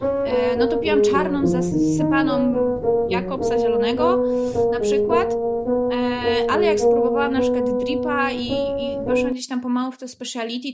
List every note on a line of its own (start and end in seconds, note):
0.01 0.29 C#4
0.29 0.56 B3
0.56 0.84 A#3
0.84 1.11 G#3
1.11 1.40 F#3
1.42 1.70 F3
1.70 1.98 D#3
1.98 2.26 D#4
2.26 2.53 C#4
2.53 2.81 B3
2.83 3.08 A#3
3.08 3.37 F#3
3.40 3.96 A#3
3.97 4.54 B3
4.54 4.79 A#3
4.79 5.08 G#3
5.09 5.65 A#3
5.65 6.22 B3
6.24 6.51 A#3
6.51 6.79 G#3
6.79 7.35 A#3
7.35 8.48 B3
8.49 9.05 C#4
9.06 9.32 B3